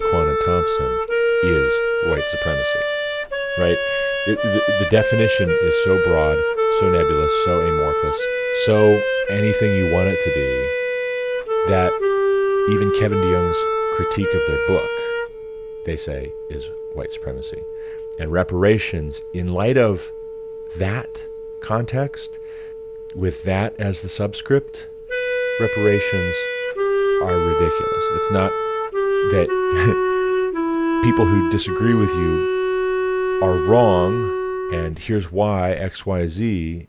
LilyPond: \new Staff \with { instrumentName = "clarinet" } { \time 4/4 \tempo 4 = 55 a'4 ais'4 d''4 cis''4 | d''8 c''8 ais'4 a'4. b'8 | c''8 b'2 a'8 g'4 | a'4 ais'4 a'2~ |
a'1~ | a'2. b'4~ | b'8 g'8 a'4. g'8 fis'4 | e'4 fis'2. | }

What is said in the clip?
Kwon and Thompson, is white supremacy right? It, the, the definition is so broad, so nebulous, so amorphous, so anything you want it to be that even Kevin DeYoung's critique of their book, they say, is white supremacy. And reparations, in light of that context, with that as the subscript, reparations are ridiculous. It's not that people who disagree with you are wrong and here's why xyz